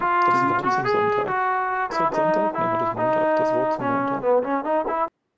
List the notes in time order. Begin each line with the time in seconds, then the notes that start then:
0.00 F4
0.63 F#4
0.84 G#4
1.27 F#4
1.90 E4
2.12 D#4
2.54 E4
2.97 D#4
3.79 C#4
4.21 B3
4.43 C#4
4.64 D#4
4.87 E4